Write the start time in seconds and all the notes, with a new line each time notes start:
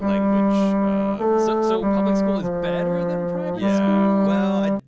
0.00 G3
1.18 A3
1.81 G3
2.41 F3
3.59 G3